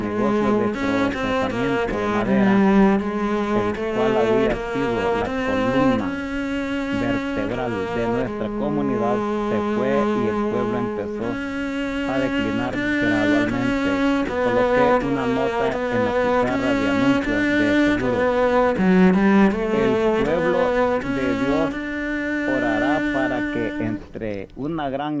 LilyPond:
\new Staff \with { instrumentName = "cello" } { \time 4/4 \tempo 4 = 80 gis4 cis'8 c'8 ais8 gis8 g4 | gis4 a4 ais4 c'4 | cis'2 ais4 gis4~ | gis2. cis'4~ |
cis'4 d'4 cis'4 b4 | ais4 b4 cis'4 d'4 | b4 fis8 g8 a4 b4 | cis'4 d'2. | }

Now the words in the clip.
negocio de procesamiento de madera, el cual había sido la columna vertebral de nuestra comunidad se fue y el pueblo empezó a declinar gradualmente. Coloqué una nota en la pizarra de anuncios de seguros. El pueblo de Dios orará para que entre una gran